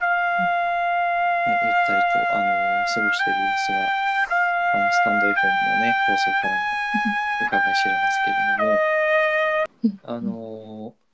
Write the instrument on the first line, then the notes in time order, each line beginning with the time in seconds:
trumpet
0.00 F5
3.19 G5
4.29 F5
5.36 G5
6.42 G#5
7.51 G5
8.58 D#5